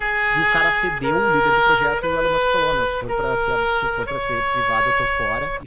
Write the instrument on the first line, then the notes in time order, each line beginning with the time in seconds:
oboe
0.00 G#4
1.03 A#4
2.02 B4
3.08 A#4
4.06 C#5